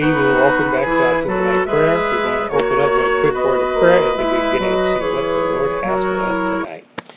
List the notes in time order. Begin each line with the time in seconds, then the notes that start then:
0.00 B3 D#4 F#4 B4
0.80 E3 E4 G#4
1.26 F#3 F#4 A4
1.65 G#3 G#4 B4 E5
2.48 A#3 F#4 C#5
3.33 B3 B4 D#5
3.74 A#3
4.16 G#3 E4 E5
4.58 F#3 F#4 D#5
4.99 E3 G#4 C#5
5.82 F#3 F#4 A#4
6.25 E4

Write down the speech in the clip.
evening. Welcome back to our Tuesday night prayer. We're going to open up with a quick word of prayer and then we're getting to what the Lord has for us tonight.